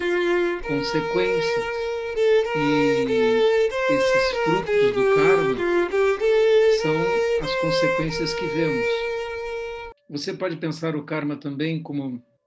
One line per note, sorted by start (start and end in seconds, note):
0.00 0.59 F4
0.63 2.15 A#4
2.15 2.44 A4
2.44 3.06 A#4
3.08 3.70 A4
3.71 4.32 C5
4.32 4.63 A#4
4.66 4.94 G#4
4.94 5.56 G4
5.58 5.89 F4
5.91 6.20 G4
6.20 6.78 A4
6.78 7.40 A#4
7.42 8.04 C5
8.07 9.92 A#4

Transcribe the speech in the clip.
consequências. E esses frutos do karma são as consequências que vemos. Você pode pensar o karma também como